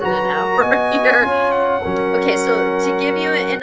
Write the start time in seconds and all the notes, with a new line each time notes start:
0.00 F#3 F#4 B4 A#5
0.34 A#4
0.60 B3 D#5 G#5
1.20 C#4 F4 C#5
1.51 F#5
1.81 F#3 C#4 A#4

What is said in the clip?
in an hour here. Okay so to give you an